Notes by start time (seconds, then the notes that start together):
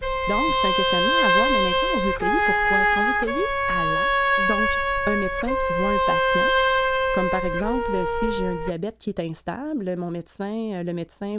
0.01 C5
2.20 G#4
3.26 C#5
5.46 C5
7.63 A#4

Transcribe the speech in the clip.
Donc, c'est un questionnement à avoir, mais maintenant, on veut payer pourquoi? Est-ce qu'on veut payer à l'acte? Donc, un médecin qui voit un patient, comme par exemple, si j'ai un diabète qui est instable, mon médecin, euh, le médecin